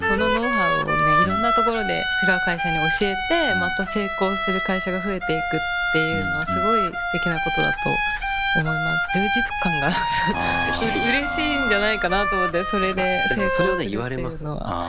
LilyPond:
\new Staff \with { instrumentName = "oboe" } { \time 4/4 \tempo 4 = 139 a'8 b'8 cis''4 d''4 e''4 | fis''2 g''4 fis''4~ | fis''4 e''2. | f''2. e''4 |
f''4 g''4 gis''4 g''4 | f''4 g''4 gis''4 ais''4 | gis''4 g''4 f''2 | d''4 dis''4 g''4 c''4 | }